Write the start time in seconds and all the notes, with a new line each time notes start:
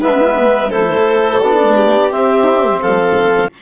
0.00 G#3 B3 B4 E5
0.69 A3 E4 A4 C5
1.41 B3 D4 D5
1.75 G4
2.11 C4 E5
2.81 F3 A4 F5